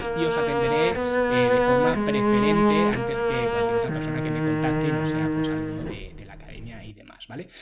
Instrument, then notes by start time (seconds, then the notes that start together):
cello
0.00 A#3
0.95 B3
1.94 G#3
2.95 A#3
3.89 D#3